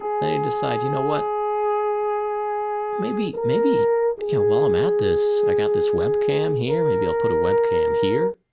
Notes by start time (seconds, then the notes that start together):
0.00 G#4
3.33 A#4
4.17 G#4
6.67 A#4